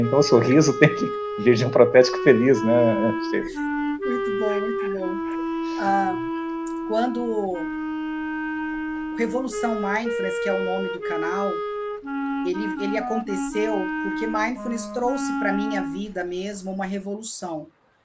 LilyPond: \new Staff \with { instrumentName = "clarinet" } { \time 4/4 \tempo 4 = 120 gis'1 | fis'4 e'2 d'4 | g'2 e'2~ | e'2. dis'4~ |
dis'2. gis'4 | ais'2 gis'2 | cis'4 dis'8 cis'8 b8 cis'8 dis'4~ | dis'4 gis4 cis'2 | }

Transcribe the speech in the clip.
Então o sorriso tem que vir de um protético feliz, né? Muito bom, muito bom. Ah, quando Revolução Mindfulness, que é o nome do canal, ele, ele aconteceu porque Mindfulness trouxe para minha vida mesmo uma revolução.